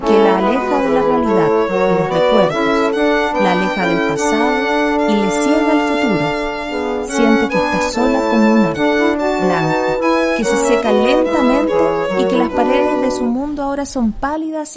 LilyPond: <<
  \new Staff \with { instrumentName = "violin" } { \time 4/4 \tempo 4 = 144 a'4 b'2 cis''4~ | cis''4 d''4 e''4 fis''4 | g''2 fis''2 | f''1~ |
f''4 fis''4 gis''4 a''4~ | a''4 fis''4 a''2 | gis''4 fis''8 e''8 dis''4 e''4 | cis''2 b'2 | }
  \new Staff \with { instrumentName = "horn" } { \time 4/4 e'4. fis'8 gis'4 a'4 | ais'4 b'4 a'2 | b'4 a'2.~ | a'1 |
gis'4 a'4 b'4 cis''4~ | cis''4 a'4 d''8 c''8 b'4~ | b'4 cis''4 b'2~ | b'4 ais'4 fis'2 | }
  \new Staff \with { instrumentName = "saxophone" } { \time 4/4 cis'4 b4 e'2 | fis'2 e'4 d'4~ | d'4 e'4 d'2~ | d'1 |
b4 cis'4 d'4 e'4~ | e'4 d'8 e'8 fis'2 | e'4 cis'4 fis'4 e'4 | gis'4 fis'8 e'8 d'2 | }
  \new Staff \with { instrumentName = "bassoon" } { \time 4/4 a4 gis4 e4 a4 | fis4 b4 cis'4 d'4 | b4 cis'4 d'2~ | d'1~ |
d'4 cis'4 b4 a4~ | a4 d'2 dis'4 | e'4 ais4 b4 gis4 | e4 fis4 b,2 | }
>>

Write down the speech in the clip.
que la aleja de la realidad y los recuerdos, la aleja del pasado y le ciega el futuro. Siente que está sola como un árbol, blanco, que se seca lentamente y que las paredes de su mundo ahora son pálidas